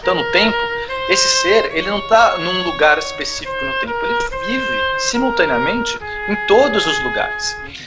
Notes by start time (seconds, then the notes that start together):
0.02 A#4
0.88 C5
1.69 C#5
3.44 C5
3.86 A#4
4.31 C5
5.14 A#4
6.00 G#4